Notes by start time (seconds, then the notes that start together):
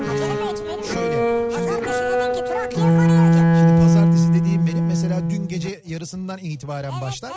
0.00 G#3
0.92 A#3
1.85 B3
2.75 E3